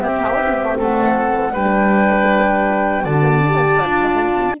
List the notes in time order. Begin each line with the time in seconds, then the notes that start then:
0.00 C4 G4 E5
0.36 B3
0.78 A3 A4 F#5
1.53 G3 D4 B4 G5
3.03 D3 F#4 D5 A5
3.46 G4
3.81 D4 F4